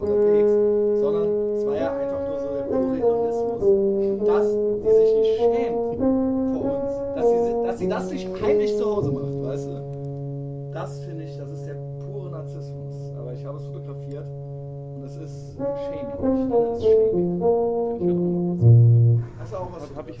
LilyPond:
\new Staff \with { instrumentName = "tuba" } { \time 4/4 \tempo 4 = 100 gis2. cis'4~ | cis'8 c'8 ais4 g4 gis4 | a4 ais4 c'4 cis'4 | ais4 fis4 gis4 cis4~ |
cis1~ | cis1~ | cis2 cis'4 c'8 ais8 | a8 f8 ais4 f4 ais,4 | }